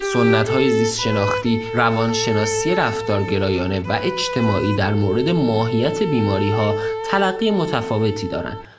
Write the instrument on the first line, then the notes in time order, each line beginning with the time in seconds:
violin
0.00 G4
0.45 A4
0.97 B4
1.43 A4
3.84 B4
4.80 A4